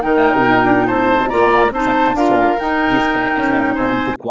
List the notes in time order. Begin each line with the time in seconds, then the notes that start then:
0.00 D#3 D#4 A#4 G5
0.48 D#4
0.64 D4
0.86 C4 C5 A5
1.29 A#3 F4 D5 A#5
1.71 C4 D#4 C5 A5
2.13 D4 F4 A#4 F5
2.59 D#4 G5
3.36 C#4
3.74 C4 C5 G#5